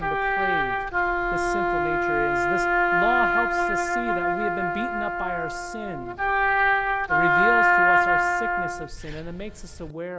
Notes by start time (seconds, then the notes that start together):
0.00 G4
0.91 F4
6.17 G4
7.07 F4